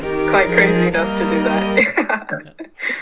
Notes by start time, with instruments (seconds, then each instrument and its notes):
0.00 cello D#3, viola D#4, violin G4 A#4
0.47 cello F3, violin G#4
0.91 cello G3, viola A#3, violin A#4 D#5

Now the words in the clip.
quite crazy enough to do that.